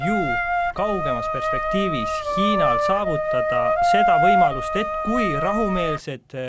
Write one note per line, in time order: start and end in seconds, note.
0.00 0.73 F5
0.75 2.24 D#5
2.24 2.99 D5
3.02 3.76 D#5
3.76 4.49 F5
4.49 5.99 D#5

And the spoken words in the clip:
ju kaugemas perspektiivis Hiinal saavutada seda võimalust, et kui rahumeelsed